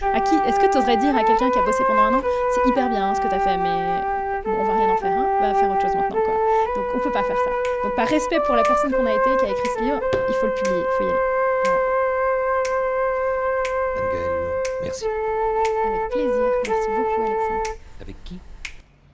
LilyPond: \new Staff \with { instrumentName = "flute" } { \time 4/4 \tempo 4 = 108 g'2 a'8 b'8 c''4 | b'4 g'2. | a'4 g'2 a'4 | b'2. d''4 |
c''4 b'8 a'8 c''2~ | c''1~ | c''2. a'4~ | a'4 b'4 a'2 | }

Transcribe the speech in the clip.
À qui, est-ce que tu oserais dire à quelqu'un qui a bossé pendant un an, c'est hyper bien hein, ce que tu as fait, mais bon, on va rien en faire, hein, va faire autre chose maintenant, quoi. Donc on peut pas faire ça. Donc par respect pour la personne qu'on a été, qui a écrit ce livre, il faut le publier, il faut y aller. Voilà. Anne-Gaëlle Lyon, merci. Avec plaisir. Merci beaucoup, Alexandre. Avec qui?